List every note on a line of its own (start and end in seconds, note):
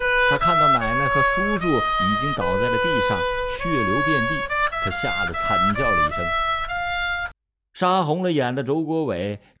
0.00 0.39 B4
0.40 0.80 E5
0.80 1.59 C#5
1.59 2.39 D#5
2.39 3.59 B4
3.59 4.49 C#5
4.49 4.69 D5
4.71 4.89 E5
4.89 5.29 F5
5.33 5.73 E5
5.74 6.10 D5
6.10 6.68 E5
6.68 7.28 F5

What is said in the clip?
她看到奶奶和叔叔已经倒在了地上，血流遍地，她吓得惨叫了一声。杀红了眼的周国伟。